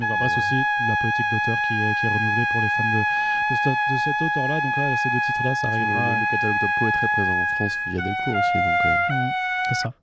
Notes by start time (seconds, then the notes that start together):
0.00 G#5
7.97 F#5
8.34 F5
9.09 F#5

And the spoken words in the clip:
Donc après, c'est aussi la politique d'auteur qui est, qui est renouvelée pour les fans de, de, ce- de cet auteur-là. Donc là, ces deux titres-là, ça arrivera. Le, le catalogue Topco est très présent en France via Delcourt aussi, donc euh, Mmh, c'est ça.